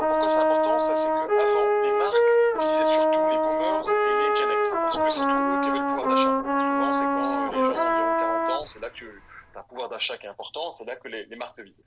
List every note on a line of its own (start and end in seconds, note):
0.00 1.28 D#4
1.28 2.12 G#4
2.12 2.54 A#4
2.54 3.84 D#4
3.86 4.73 G#4
4.73 4.94 E4
4.95 5.15 D#4
5.15 6.02 C#4
6.04 6.44 C4
6.44 7.51 C#4
7.52 7.74 C4
7.75 8.61 E4